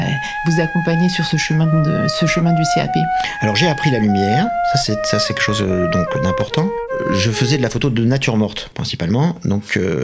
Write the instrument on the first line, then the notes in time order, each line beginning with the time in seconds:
flute
0.00 G#5
1.61 D#5
2.43 F5
2.84 F#5
3.23 G#5
4.06 F#5
4.43 F5
4.86 D#5
5.25 C#5
5.66 D#5
6.06 C5
6.49 A#4
6.87 C5
7.31 G#4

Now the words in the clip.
vous accompagnaient sur ce chemin, du CAP Alors j'ai appris la lumière, ça c'est quelque chose donc d'important. Je faisais de la photo de nature morte principalement, donc